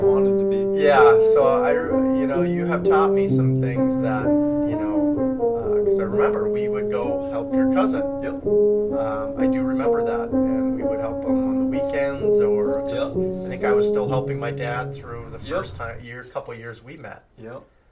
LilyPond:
\new Staff \with { instrumentName = "tuba" } { \time 4/4 \tempo 4 = 128 g2 a4 b4 | c'4 f4 g4 c4 | c'4 d'4 dis'8 d'8 c'8 ais8 | gis8 g8 gis2 cis'4 |
c'4 cis'4 gis4 cis'4 | c'4 ais4 c'4 cis'4 | c'4 cis'4 gis4 cis'4 | fis4 gis4 cis2 | }